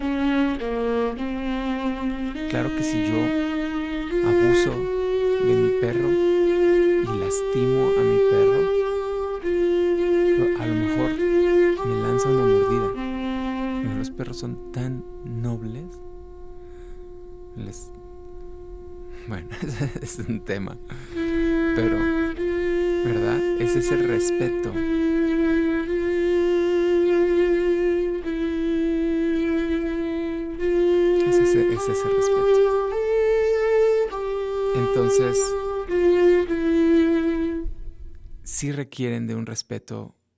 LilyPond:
\new Staff \with { instrumentName = "viola" } { \time 4/4 \tempo 4 = 51 cis'8 ais8 c'4 dis'4. f'8 | fis'4 f'4 g'2 | f'4 dis'8 f'8 g'4 c'4 | f'1~ |
f'2 e'4 f'4~ | f'4 e'4 f'2 | e'2 f'4 g'4 | a'4 g'4. f'8 e'4 | }